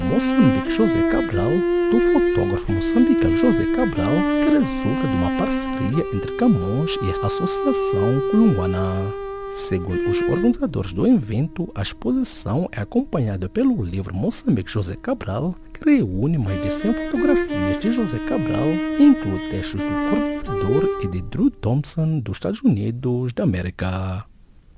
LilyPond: \new Staff \with { instrumentName = "viola" } { \time 4/4 \tempo 4 = 91 c'4 e'4 f'2 | e'2 d'4 c'4~ | c'4 g'2.~ | g'2. f'4 |
dis'1~ | dis'1~ | dis'4 d'8 dis'8 f'8 d'8 dis'4~ | dis'2 d'4 g'4 | }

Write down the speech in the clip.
Moçambique José Cabral, do fotógrafo moçambicano José Cabral, que resulta de uma parceria entre Camões e a Associação Colunguana. Segundo os organizadores do evento, a exposição é acompanhada pelo livro Moçambique José Cabral, que reúne mais de 100 fotografias de José Cabral e inclui textos do coordenador e de Drew Thompson dos Estados Unidos da América.